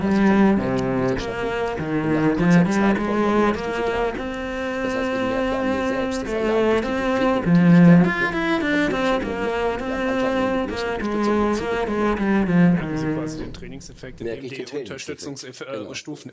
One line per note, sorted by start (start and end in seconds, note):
0.00 0.57 G3
0.57 1.16 C3
1.18 1.77 A#3
1.78 2.37 D#3
2.38 2.65 F3
2.65 2.95 G3
2.97 3.54 G#3
3.54 4.13 A#3
4.17 6.25 C4
6.26 6.83 A3
6.83 7.42 C4
7.45 8.04 F3
8.04 8.33 F4
8.33 8.61 E4
8.61 8.90 D4
8.91 9.20 C4
9.23 9.79 A#3
9.79 10.68 C4
10.69 10.99 A#3
11.01 11.58 G#3
11.58 11.87 A#3
11.87 12.17 G#3
12.17 12.46 G3
12.46 12.76 F3
12.80 13.39 D#3